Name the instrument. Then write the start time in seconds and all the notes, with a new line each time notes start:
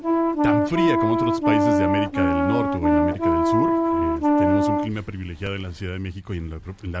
saxophone
0.00 E4
0.34 D4
0.70 E4
1.39 D4
2.09 C#4
2.79 D4
3.16 E4
4.19 D4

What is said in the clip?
tan fría como otros países de América del Norte o en América del Sur. eh, tenemos un clima privilegiado en la Ciudad de México y en la, en la